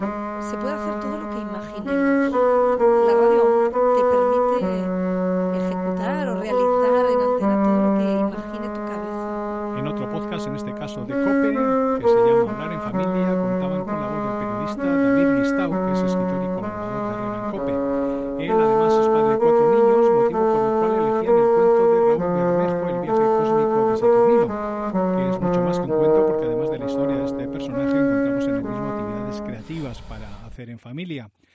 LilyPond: \new Staff \with { instrumentName = "bassoon" } { \time 4/4 \tempo 4 = 65 gis2 cis'8 b8 ais4 | b4 fis2 b4 | g4 gis2. | cis'8 c'8 ais8 gis8 fis4 gis4 |
cis'4 fis4 gis4 cis4 | a4 ais4 a4 ais4 | f4 a4 ais8 gis8 fis8 f8 | dis4 cis4 cis'4 gis4 | }